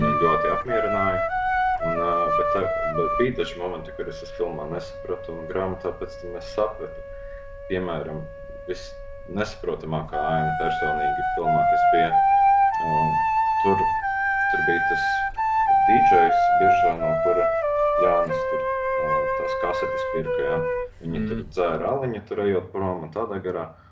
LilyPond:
\new Staff \with { instrumentName = "flute" } { \time 4/4 \tempo 4 = 92 d''4 e''4 fis''8. e''16 d''4 | e''8 d''8 cis''2.~ | cis''1~ | cis''2.~ cis''8 fis''8~ |
fis''4. f''4 g''4 a''8~ | a''4. g''2 a''8 | g''4 f''4 e''4 d''4 | c''2. b'4 | }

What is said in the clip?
viņa ļoti apmierināja. Un, bet, tā, bet bija daži momenti, kur es filmā nesapratu, un grāmatā pēc tam es sapratu. Piemēram, viss nesaprotamākā aina personīgi filmā, kas bija. Uh, tur, tur bija tas DJs, biržā, no kura Jānis tur uh, tās kasetes pirka. Ja? Viņi mm. tur dzēra aliņu, tur ejot prom un tādā garā.